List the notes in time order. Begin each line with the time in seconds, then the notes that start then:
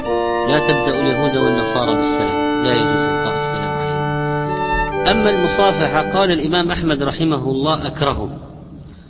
0.00 A#3 F4 D5 A#5
0.47 A5
0.92 E4 G5
1.13 D4
1.35 A3 E4 C#5
1.80 D4 A4 F#5
2.70 D3
4.45 F#3 A5
4.90 G3 B4 G5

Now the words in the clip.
لا تبدأ اليهود والنصارى بالسلام لا يجوز إلقاء السلام عليهم. أما المصافحة قال الإمام أحمد رحمه الله أكرهه